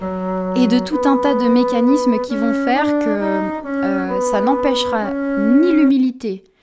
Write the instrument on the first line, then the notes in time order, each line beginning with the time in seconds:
bassoon
0.00 F#3
0.90 B3
2.28 C#4
2.73 D4
3.19 D#4
3.63 C#4
4.07 B3
5.02 C#4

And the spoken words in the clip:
et de tout un tas de mécanismes qui vont faire que euh, ça n'empêchera ni l'humilité,